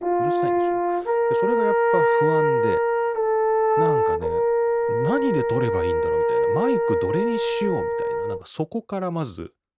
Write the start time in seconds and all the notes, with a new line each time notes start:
0.00 F4
1.05 A#4
3.15 A4
4.22 A#4